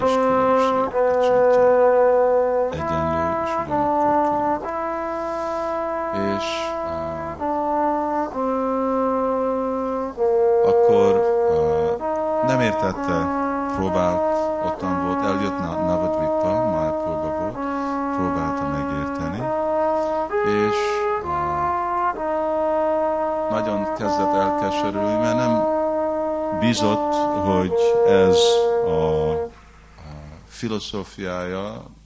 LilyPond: \new Staff \with { instrumentName = "trombone" } { \time 4/4 \tempo 4 = 65 c'4 b2 e'4 | d'4 e'2. | d'4 c'2 ais4~ | ais4 dis'4 cis'4 dis'4 |
cis'4 dis'2 cis'4~ | cis'4 dis'4 gis'4 f'4 | dis'2 d'4 dis'4~ | dis'4 d'4 ais2 | }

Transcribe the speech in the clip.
és különbség, a csöntje egyenlő és ugyanakkor külön. És uh, akkor uh, nem értette, próbált, ottan volt, eljött Navadvipa, Májpurba volt, próbálta megérteni, és uh, nagyon kezdett elkeserülni, mert nem bízott, hogy ez a, a filozófiája,